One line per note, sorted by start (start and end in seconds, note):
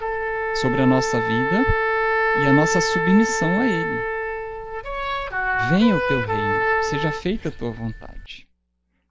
0.00 4.84 A4
4.84 5.30 C#5
5.30 5.79 F#4
5.80 6.27 B4
6.27 7.24 A4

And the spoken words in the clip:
sobre a nossa vida e a nossa submissão a Ele. Venha o teu reino, seja feita a tua vontade.